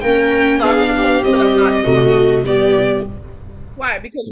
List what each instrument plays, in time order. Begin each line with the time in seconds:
0.00 tuba A#3, viola C#4 A#4, violin G5
0.59 tuba B3, viola D4 G#4, violin F5
0.96 viola G4
1.23 viola G3, tuba C4, violin D#5
1.83 tuba C3, viola A3 F#4
2.43 tuba G3, viola B3 G4, violin D5